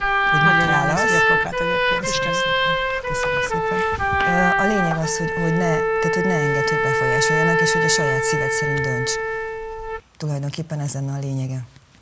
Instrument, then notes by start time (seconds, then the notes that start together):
oboe
0.00 G4
0.95 A4
1.52 B4
2.02 C5
3.03 B4
3.49 A4
3.98 G4
5.02 A4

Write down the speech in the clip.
hogy Nagyon mit jól néz ki a plakát egyébként, Köszönjük Isteni. szépen. Köszönjük szépen. A lényeg az, hogy, hogy, ne, tehát, hogy ne engedd, hogy befolyásoljanak, és hogy a saját szíved szerint dönts. Tulajdonképpen ez lenne a lényege.